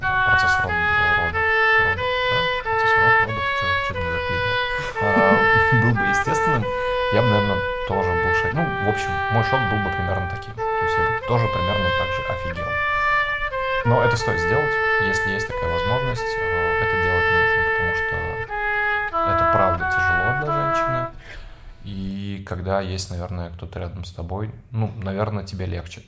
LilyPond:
\new Staff \with { instrumentName = "oboe" } { \time 4/4 \tempo 4 = 91 fis'4 gis'4 a'4 b'4 | a'4 cis''4 b'4. a'8~ | a'4 g'8 a'8 b'2 | a'4 g'2. |
a'4 c''2 d''4~ | d''8 c''8 ais'8 a'2 b'8~ | b'8 a'2.~ a'8 | gis'4 e'4 fis'4 e'4 | }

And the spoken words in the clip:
процесс род, родов, родов, да, процесс род, родов, что меня заклинило, а, был бы естественным, я бы, наверное, тоже был шок. Ну, в общем, мой шок был бы примерно таким же. То есть я бы тоже примерно так же офигел. Но это стоит сделать. Если есть такая возможность, э, это делать нужно, потому что это правда тяжело для женщины. И когда есть, наверное, кто-то рядом с тобой, ну, наверное, тебе легче.